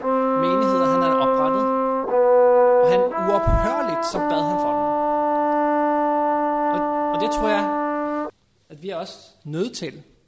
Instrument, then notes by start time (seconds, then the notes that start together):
trombone
0.00 C4
2.10 B3
3.10 E4
4.16 D4